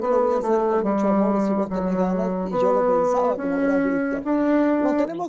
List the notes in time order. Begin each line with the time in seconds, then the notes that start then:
0.00 B3
0.41 A3
0.83 G3
1.69 F#3
2.50 B3
3.36 C#4
4.24 D4